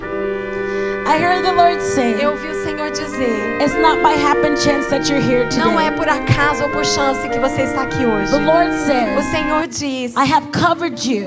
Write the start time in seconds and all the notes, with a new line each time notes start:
0.00 G3 G4 B4 D5
3.11 C4 C5 D#5
3.38 A#3
3.70 A3 F4 F5
4.29 A#3 A#4 D5
4.89 D#3 D#4 G5
5.49 D#4
5.78 D4
6.08 C4 C5
6.39 A#3
6.69 G#3 F5
7.26 A#3 D4 A#4
7.85 D#3 D#4 G5
8.49 D#4
8.78 D4
9.05 C4 C5 G#5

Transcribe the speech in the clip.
I heard the Lord say, Eu vi o Senhor dizer: it's not by happen chance that you're here today. Não é por acaso ou por chance que você está aqui hoje. The Lord O says, Senhor diz: I have covered you.